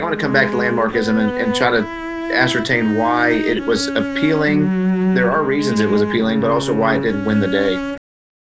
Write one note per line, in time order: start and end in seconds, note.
0.00 0.88 G#3
0.91 1.78 B3
1.78 2.66 E4
2.68 3.57 D#4
3.57 4.46 C#4
4.46 5.32 F#3
5.32 6.20 G#3
6.20 7.08 C#3
7.10 7.98 C#4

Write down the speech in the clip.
I want to come back to landmarkism and, and try to ascertain why it was appealing. There are reasons it was appealing, but also why it didn't win the day.